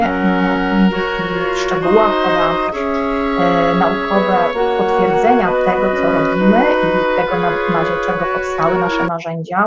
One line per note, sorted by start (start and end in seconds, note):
0.00 0.90 F#3
0.00 0.89 C#4
0.00 1.81 A#4
0.00 0.90 F#5
0.90 1.34 F#4
0.90 2.71 F#4
0.90 1.82 C#5
1.34 1.80 F4
1.81 2.74 D#4
1.81 2.72 C5
1.81 2.71 D#5
2.71 4.10 C#4
2.71 4.53 G#4
2.71 5.45 C#5
2.71 4.53 E5
4.11 4.53 B3
4.53 5.44 A#3
4.53 7.27 F#4
4.53 5.43 F#5
5.43 5.91 B3
5.43 8.63 B4
5.43 6.34 D#5
5.91 6.37 C#4
6.37 7.25 D#4
6.37 7.28 B4
7.25 8.16 F4
7.25 8.19 G#4
7.25 9.08 C#5
8.19 9.08 F#4
8.19 8.87 F#4
8.66 9.08 A#4
8.87 9.08 E4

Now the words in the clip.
mm, i, i w szczegółach podałam też e, naukowe potwierdzenia tego, co robimy i tego, na bazie czego powstały nasze narzędzia,